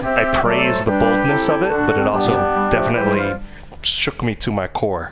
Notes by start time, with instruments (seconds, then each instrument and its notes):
0.00 clarinet C4, bassoon C4, oboe G4, flute E5
0.43 bassoon F#3, clarinet A3, oboe A4, flute D5
0.63 flute C5
0.85 bassoon G3, clarinet D4, oboe G4, flute B4
1.26 bassoon C3, clarinet E4, flute A4
1.67 bassoon D3, clarinet D4, oboe F#4
1.94 clarinet C4
2.10 bassoon G2, clarinet B3, oboe D4, flute G4
2.54 bassoon G3
2.72 bassoon F3, clarinet A3
2.91 bassoon E3, clarinet G3, oboe G4
2.97 flute C5
3.17 oboe F4